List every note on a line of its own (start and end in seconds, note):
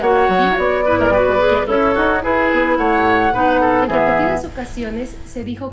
0.00 0.28 A#3
0.00 0.85 F#4
0.00 0.84 C#5
0.00 0.55 F#5
0.28 0.56 F#3
0.57 1.67 B3
0.57 1.67 D5
0.85 1.13 E4
0.85 0.99 B4
0.99 1.12 A#4
1.13 1.39 F#4
1.13 1.66 B4
1.39 1.65 G#4
1.65 1.95 C#4
1.65 1.94 E4
1.65 2.20 A4
1.65 2.23 C#5
1.94 2.24 D#4
1.94 2.22 F#4
2.21 3.31 E4
2.21 2.51 E4
2.21 2.78 G#4
2.21 2.77 B4
2.51 2.77 B3
2.77 3.32 A3
2.77 3.33 C#5
2.77 3.87 F#5
3.32 3.88 B3
3.32 3.87 D#4
3.32 3.60 B4
3.60 3.87 A4
3.87 4.43 E3
3.87 4.43 B3
3.87 4.42 G#4
3.87 4.43 E5